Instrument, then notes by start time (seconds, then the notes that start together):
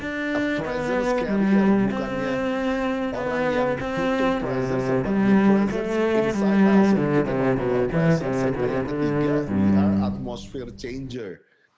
cello
0.00 D4
0.65 B3
1.26 G3
1.91 C4
3.14 B3
3.80 C4
4.41 C3
5.04 G3
5.71 A3
6.34 G3
6.96 D3
7.25 C3
7.57 B2
7.92 E3
8.21 C3
8.55 B2
8.69 C3
8.86 D3
9.47 G2